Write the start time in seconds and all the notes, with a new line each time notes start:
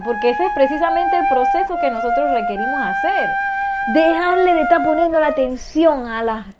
0.00 G#5
0.83 G5
1.69 F5
2.54 G5
4.23 F5
5.08 D#5